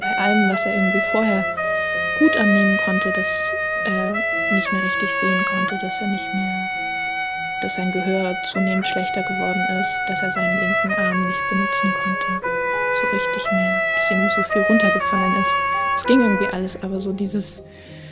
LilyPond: \new Staff \with { instrumentName = "trumpet" } { \time 4/4 \tempo 4 = 116 fis''4 e''2 dis''4~ | dis''1 | e''4 cis''2 fis''4~ | fis''1~ |
fis''8 e''8 fis''2. | e''4 dis''8 cis''2~ cis''8 | b'2 e''2 | dis''4 cis''2 b'4 | }